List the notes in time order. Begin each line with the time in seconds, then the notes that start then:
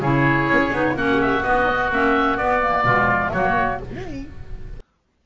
0.00 C#3 E4 G#4 C#5
0.46 C#4
0.71 B3 D#4
0.95 A#3 C#4 F#4 F#5
1.20 E5
1.42 B3 D#5
1.91 A#3 C#4 E5
2.37 B3 D5
2.60 A#3
2.83 B2 G#3 F4
3.31 F#3 A#3 F#4 C#5